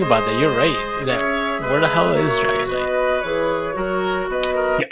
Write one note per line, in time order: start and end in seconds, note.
0.00 1.05 G#3
0.00 2.16 G#4
0.00 1.05 C5
0.00 1.06 D#5
1.05 1.58 C#4
1.05 1.61 C#5
1.05 2.69 E5
1.61 2.12 G#3
1.61 2.15 B4
2.12 2.66 A#3
2.12 3.23 F#4
2.12 2.67 C#5
2.67 3.22 B3
2.67 3.74 B4
2.67 3.20 D#5
3.20 3.75 E3
3.20 3.73 G#4
3.20 4.27 C#5
3.73 4.27 F#3
3.73 4.80 F#4
3.73 4.30 A#4
4.27 4.81 B3
4.27 4.54 B4
4.27 4.81 D#5
4.54 4.81 A#4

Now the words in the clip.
about that. You're right. That where the hell is Dragonite? Yeah,